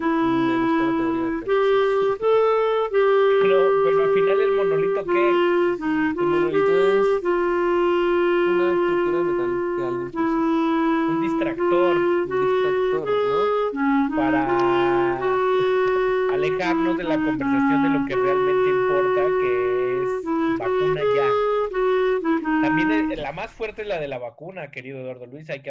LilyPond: \new Staff \with { instrumentName = "clarinet" } { \time 4/4 \tempo 4 = 83 e'2 g'4 a'4 | g'2. f'4 | dis'8 f'8 g'4 f'2~ | f'2 e'2 |
f'4 fis'4 gis'4 cis'8 dis'8 | f'4 fis'2 e'8 dis'8 | cis'4 fis'2. | e'8 fis'8 gis'4 fis'8. e'16 dis'4 | }